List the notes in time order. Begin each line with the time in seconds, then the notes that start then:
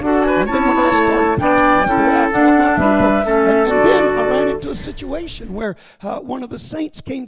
0.00 D4 F#4 A4 F#5
0.22 B4 G#5
0.45 C#4 E4 C#5 A5
0.74 B3
0.91 A3
1.37 B3 D4 D5 G5
1.84 C#4 E4 A4
2.31 D4 F#5
2.76 G3 B4 E5
3.25 A3 C#4 A4
3.67 D3 F#4 D5